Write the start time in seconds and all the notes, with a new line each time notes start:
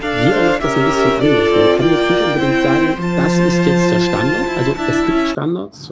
0.00 D4 A4 D5 F5
0.30 C5
0.60 C#4 G4 A#4 E5
1.19 D4 F4 A4 D5
1.50 C4
1.78 A#3 D5 G5
2.34 C4 E4 C5
2.97 F3 F4 A5
4.16 F4
4.46 E4
4.76 D4 E4 E5
5.08 C#4